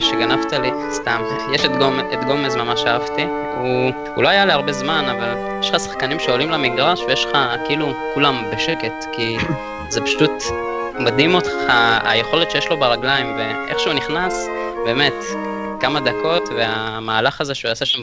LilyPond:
<<
  \new Staff \with { instrumentName = "trumpet" } { \time 4/4 \tempo 4 = 114 a'4. b'8 cis''4 d''4 | e''4 fis''2.~ | fis''16 d''2. dis''8.~ | dis''16 f''4 d''4 g''4.~ g''16~ |
g''4.~ g''16 gis''2~ gis''16~ | gis''16 fis''16 gis''16 fis''4 f''4 dis''4~ dis''16~ | dis''8. f''4~ f''16 fis''4 f''8 dis''8 | cis''2 c''2 | }
  \new Staff \with { instrumentName = "viola" } { \time 4/4 e'4 fis'8 gis'8 a'2~ | a'1~ | a'16 b'2. c''8.~ | c''4~ c''16 ais'2~ ais'8.~ |
ais'4.~ ais'16 c''4 gis'4 cis''16~ | cis''8. gis'4. ais'8 c''4~ c''16~ | c''8. cis''2~ cis''16 c''4 | ais'2 gis'2 | }
  \new Staff \with { instrumentName = "saxophone" } { \time 4/4 cis'4 d'4 e'4 d'4~ | d'8 cis'8 d'2.~ | d'4~ d'16 g'2~ g'8.~ | g'16 f'2 dis'4.~ dis'16~ |
dis'2~ dis'8. cis'8 dis'8 f'16~ | f'8. dis'4 f'8 g'8 gis'4~ gis'16~ | gis'2 ais'4 f'4~ | f'4 dis'2. | }
  \new Staff \with { instrumentName = "bassoon" } { \time 4/4 a4 d4 a4 fis4 | a4 d2.~ | d16 g2. c'8 ais16~ | ais16 a4 ais4 dis4.~ dis16~ |
dis4.~ dis16 gis4 cis'8 c'8 ais16~ | ais8. c'4 cis'4 gis4~ gis16~ | gis8. cis'4~ cis'16 ais4 a4 | ais8 gis8 g4 gis2 | }
>>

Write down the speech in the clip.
שגנבת לי, סתם, יש את, גומ, את גומז ממש אהבתי, הוא, הוא לא היה להרבה זמן, אבל יש לך שחקנים שעולים למגרש ויש לך כאילו כולם בשקט, כי זה פשוט מדהים אותך, היכולת שיש לו ברגליים, ואיך שהוא נכנס, באמת, כמה דקות, והמהלך הזה שהוא יעשה שם